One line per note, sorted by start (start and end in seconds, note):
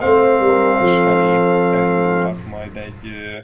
0.00 0.40 A3
0.00 2.32 C4
0.00 0.38 C5
0.00 2.31 F5
0.39 0.78 G3
0.39 0.78 A#4
0.79 2.34 F3
0.79 2.33 A4